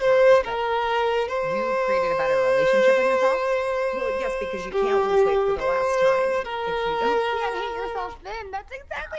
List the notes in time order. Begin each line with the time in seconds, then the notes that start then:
0.00 C5
0.44 A#4
1.28 C5
4.72 G4
5.59 C5
6.44 A#4